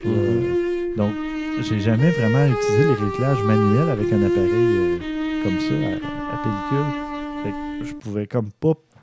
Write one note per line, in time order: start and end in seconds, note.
0.02 1.00 F4
1.00 1.98 D#4
1.98 2.48 A#4
2.49 2.98 G#4
2.98 3.98 G4
4.00 5.00 F4
5.00 6.00 D#4
6.01 8.00 D4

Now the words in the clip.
Mhm. Euh, Donc, j'ai jamais vraiment utilisé les réglages manuels avec un appareil euh, comme ça à, à pellicule. Fait que je pouvais comme pas